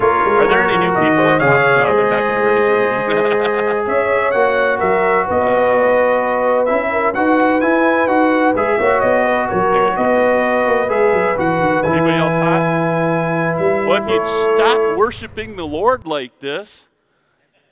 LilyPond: <<
  \new Staff \with { instrumentName = "trumpet" } { \time 4/4 \tempo 4 = 128 cis''2 dis''4 f''4 | dis''1~ | dis''16 e''4 fis''4 e''4 dis''8.~ | dis''2~ dis''16 e''4 fis''8.~ |
fis''16 gis''4 fis''4 e''4 dis''8.~ | dis''16 cis''4 dis''2 e''8.~ | e''16 fis''4 gis''2~ gis''8.~ | gis''4 e''4 cis''2 | }
  \new Staff \with { instrumentName = "horn" } { \time 4/4 ais'2~ ais'8 c''8 cis''4 | c''1~ | c''16 cis''2 ais'4 b'8.~ | b'2~ b'8. ais'8 b'8.~ |
b'2~ b'8. cis''4 b'16~ | b'16 ais'4 b'2~ b'8.~ | b'1~ | b'2 a'2 | }
  \new Staff \with { instrumentName = "trombone" } { \time 4/4 f'4 fis'2 gis'4~ | gis'1~ | gis'4~ gis'16 fis'2~ fis'8.~ | fis'2~ fis'16 e'4 fis'8.~ |
fis'16 e'4 fis'4 gis'8 fis'4~ fis'16~ | fis'2.~ fis'16 gis'8.~ | gis'16 fis'4 e'2~ e'8.~ | e'1 | }
  \new Staff \with { instrumentName = "tuba" } { \time 4/4 ais8 gis8 fis8 f8 dis4 cis4 | gis1~ | gis16 cis'4 ais4 fis4 b8.~ | b2~ b16 cis'4 dis'8.~ |
dis'16 e'4 dis'4 gis8 ais8 b8.~ | b16 fis4 b4. ais8 gis8 fis16~ | fis16 e8 dis8 e2~ e8.~ | e4 g4 a2 | }
>>